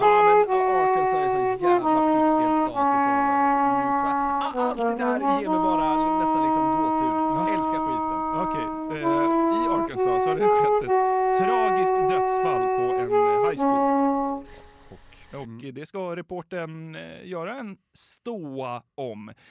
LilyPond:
\new Staff \with { instrumentName = "saxophone" } { \time 4/4 \tempo 4 = 133 gis'4 fis'2~ fis'8 f'8 | dis'2 cis'2~ | cis'2 b8 ais8 b8 cis'8 | dis'1~ |
dis'1 | e'2 fis'4 gis'4 | fis'1~ | fis'4 gis'4 cis'2 | }